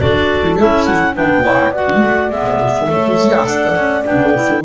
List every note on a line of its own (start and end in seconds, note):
0.00 0.59 D4
0.00 0.59 F#4
0.00 1.15 A4
0.00 0.56 D5
0.59 1.15 C#4
0.59 1.14 E4
0.59 0.85 E5
0.85 1.14 F#5
1.14 2.01 B3
1.14 1.43 D4
1.14 1.43 B4
1.14 1.73 G5
1.43 1.72 E4
1.43 1.71 C#5
1.71 2.31 F#4
1.71 2.86 D5
1.71 2.31 F#5
2.02 2.30 A3
2.30 2.87 G#3
2.30 2.87 B3
2.30 3.45 E5
2.87 3.45 A3
2.87 4.03 A4
2.87 3.47 C#5
3.45 3.74 D4
3.45 4.61 D5
3.45 4.03 F#5
3.75 4.04 C#4
4.03 4.61 B3
4.03 4.32 D4
4.03 4.61 G5
4.34 4.61 E4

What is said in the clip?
né? Primeiro preciso pontuar aqui, né? eu sou um entusiasta e não sou